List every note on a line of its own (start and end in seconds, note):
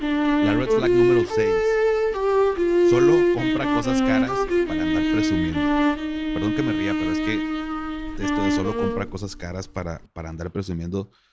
0.00 0.64 D4
0.66 0.82 A3
0.82 1.24 F4
1.29 2.13 A4
2.13 2.56 G4
2.56 3.37 F4
3.37 3.59 D#4
3.62 3.83 D4
3.83 4.26 C4
4.27 4.48 G4
4.49 4.66 F4
4.66 5.51 D#4
5.53 5.96 D4
5.96 8.20 D#4
8.20 8.63 D4
8.63 9.05 A#3